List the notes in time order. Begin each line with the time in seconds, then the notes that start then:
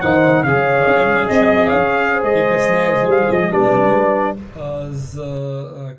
0.00 D#3 D#4 C5 F#5
0.43 C#3 G#4 C#5 F5
0.86 C#4
1.26 C4 D#5
1.66 C#4 C#5 F5
2.12 C5
2.23 G#3 D#5
3.07 G3 F5
3.31 F3 D#5
3.51 G3 D4 B4 D5